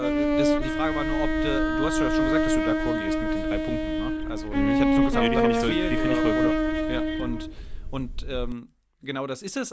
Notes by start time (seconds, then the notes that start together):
0.00 D4
0.60 D#4
4.52 C#4
5.12 A#3
5.68 D#4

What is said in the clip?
äh, das, die Frage war nur, ob de, du hast ja schon gesagt, dass du d'accord gehst mit den drei Punkten. Ne? Also ich hatte nur gesagt, Ja, die ob da noch was voll- fehlt die find ich voll gut. ja und und ähm, genau das ist es.